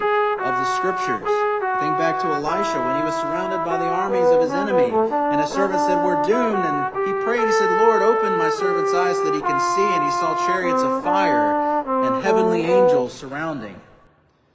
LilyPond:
\new Staff \with { instrumentName = "trombone" } { \time 4/4 \tempo 4 = 147 gis'4 fis'2 gis'4 | fis'2 e'2~ | e'4 fis'4 b4 cis'8 b8 | a8 d'4 cis'8 d'4. e'8 |
fis'4 g'4 a'2~ | a'4 g'2 f'4~ | f'2 c'4 d'4~ | d'4 c'4 a4 b4 | }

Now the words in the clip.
of the scriptures. I think back to Elisha when he was surrounded by the armies of his enemy, and his servant said, We're doomed. And he prayed, he said, Lord, open my servant's eyes so that he can see. And he saw chariots of fire and heavenly angels surrounding.